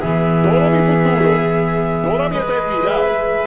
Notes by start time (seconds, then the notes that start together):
0.00 E3 B3 G#4 E5
2.31 G#3 G#4 B4 D#5
2.88 E5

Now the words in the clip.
todo mi futuro, toda mi eternidad,